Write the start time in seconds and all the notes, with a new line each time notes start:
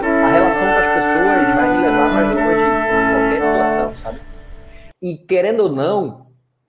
0.00 C#4 E4 A4 E5
0.52 D4 F#5
1.32 C#4
1.58 B3 B4
1.85 A3
2.07 G3 E5
2.34 A3 A4
2.87 A2 C#4
3.37 D3 A3 F#5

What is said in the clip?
a relação com as pessoas vai me levar mais longe em qualquer situação, sabe? E querendo ou não,